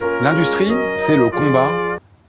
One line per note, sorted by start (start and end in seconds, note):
0.00 0.34 A#3
0.00 0.99 C#4
0.00 0.67 F4
0.00 0.65 A#4
0.34 0.67 G#3
0.67 1.31 F#3
0.67 1.32 A#4
0.67 1.31 D#5
0.99 1.32 D#4
1.31 1.98 F3
1.31 1.98 F4
1.31 1.98 G#4
1.31 1.98 D5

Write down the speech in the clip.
L'industrie, c'est le combat